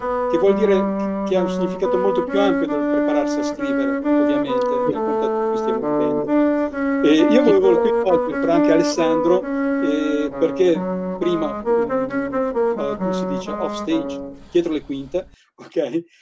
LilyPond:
\new Staff \with { instrumentName = "bassoon" } { \time 4/4 \tempo 4 = 134 b4 g2 fis4 | b4 cis'4 d'2 | cis'4 d'4 b4 a4~ | a4 d4 d'4 cis'4 |
d'4 ais4 b8 cis'8 d'4 | b4 cis'2 cis4 | fis4 gis4 ais8 c'8 cis'8 c'8 | ais8 gis8 fis4 gis4 cis4 | }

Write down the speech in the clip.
che vuol dire che ha un significato molto più ampio del prepararsi a scrivere, ovviamente, nel contesto in cui stiamo vivendo. io volevo coinvolgere però anche Alessandro, eh, perché prima mh, uh, come si dice, off stage, dietro le quinte, ok?